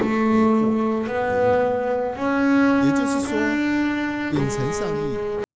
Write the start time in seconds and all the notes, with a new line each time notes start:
0.00 A3
1.07 B3
2.16 C#4
3.26 D4
4.37 G#3